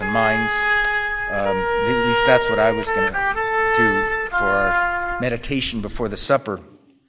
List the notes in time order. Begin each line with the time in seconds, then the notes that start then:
0.00 G#4
1.44 A#4
2.86 A4
3.13 G4
3.34 A4
4.31 F4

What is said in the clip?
and minds. Um, at least that's what I was going to do for our meditation before the supper.